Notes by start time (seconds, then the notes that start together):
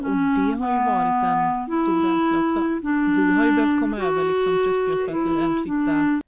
0.00 C#4
0.57 B3
1.67 E4
2.81 D4
3.97 F#4
5.09 E4
5.66 D4